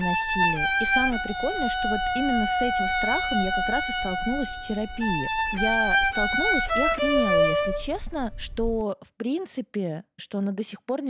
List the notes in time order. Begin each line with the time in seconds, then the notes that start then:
0.00 A5
0.56 G5
1.12 F#5
4.99 A5
5.56 G5
6.12 F#5
6.69 E5
6.98 D5